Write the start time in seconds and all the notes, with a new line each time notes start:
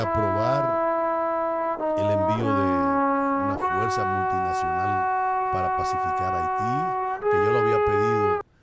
0.00 E4
1.78 D#4
2.39 C#4
3.61 F#4
7.21 G#4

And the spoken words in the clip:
aprobar el envío de una fuerza multinacional para pacificar Haití, que ya lo había pedido